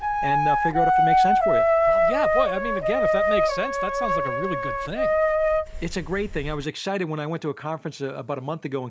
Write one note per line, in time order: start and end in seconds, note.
0.00 0.71 G#5
0.72 1.41 F#5
1.41 2.11 E5
2.11 2.45 D#5
2.45 2.81 C#5
2.81 3.48 D#5
3.48 4.89 C#5
4.94 5.65 D#5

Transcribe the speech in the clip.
and uh, figure out if it makes sense for you. Well, yeah, boy. I mean, again, if that makes sense, that sounds like a really good thing it's a great thing. I was excited when I went to a conference uh, about a month ago in